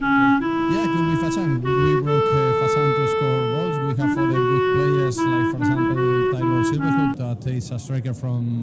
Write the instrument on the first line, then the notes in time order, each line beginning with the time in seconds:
clarinet
0.00 C#4
0.40 E4
1.62 F#4
2.04 A4
3.97 D4
4.15 E4
4.32 F#4
5.13 E4
5.57 D4
5.74 E4
5.94 F#4
6.37 E4
6.75 C#4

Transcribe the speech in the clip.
here? Yeah, could be Fachan. We broke uh, Fachan to score goals. We have other good players, like for example Tyler Silverhood, that is a striker from